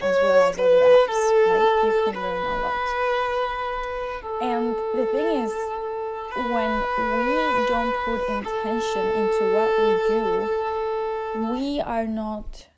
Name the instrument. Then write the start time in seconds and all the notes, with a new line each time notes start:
violin
0.00 C#5
0.57 B4
1.07 A4
2.14 B4
4.21 A4
6.31 B4
8.44 A4